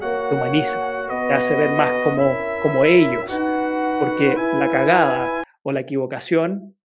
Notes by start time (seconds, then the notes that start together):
0.00 A#3 F#4 C#5 F#5
1.08 B3 B4 D#5
2.17 C#4 E4 A#4 E5
3.26 D#4 F#4 B4 F#5
4.35 E4 G#5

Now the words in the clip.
Te humaniza, te hace ver más como, como ellos, porque la cagada o la equivocación